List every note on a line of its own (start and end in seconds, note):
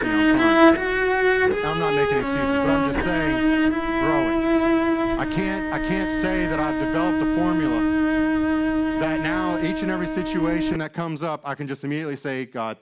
0.03 0.37 D#4
0.37 0.74 E4
0.75 1.49 F#4
1.51 2.21 G#4
2.21 2.95 C#4
3.00 3.71 D#4
3.71 5.18 E4
5.18 10.73 D#4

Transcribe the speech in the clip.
You know, I'm fine. I'm not making excuses, but I'm just saying, growing. I can't, I can't say that I've developed a formula that now each and every situation that comes up, I can just immediately say, God,